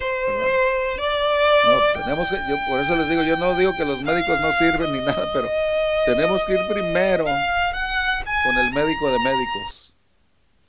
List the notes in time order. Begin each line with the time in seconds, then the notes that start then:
0.00 C5
0.98 D5
1.94 G5
4.06 F5
4.81 D#5
7.25 F5
7.73 F#5
8.26 G#5
8.72 A#5